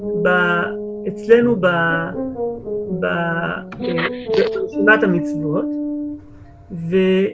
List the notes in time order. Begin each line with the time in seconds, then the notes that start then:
0.00 G#3
1.41 C#3
1.89 C#4
2.14 C4
2.35 A#3
2.65 G#3
2.86 F#3
3.79 B3
4.25 A3
4.72 D4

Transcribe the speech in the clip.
ב, אצלנו ב, ב, אה, ברשימת המצוות, ו,